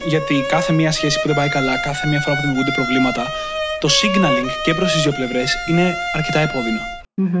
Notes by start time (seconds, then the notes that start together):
0.00 C#5
0.94 D#5
1.27 F5
1.92 F#5
2.54 F5
3.17 D#5
3.86 C#5
4.43 D#5
5.10 F5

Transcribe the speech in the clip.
Γιατί κάθε μία σχέση που δεν πάει καλά, κάθε μία φορά που δημιουργούνται προβλήματα, το signaling και προς τις δύο πλευρές είναι αρκετά επώδυνο.